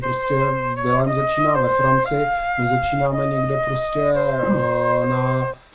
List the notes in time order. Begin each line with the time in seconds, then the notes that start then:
0.01 C5
0.75 C#5
1.05 D#5
1.54 C5
2.05 F5
3.10 D#5
4.14 C5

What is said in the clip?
Prostě Vilém začíná ve Francii, my začínáme někde prostě uh, na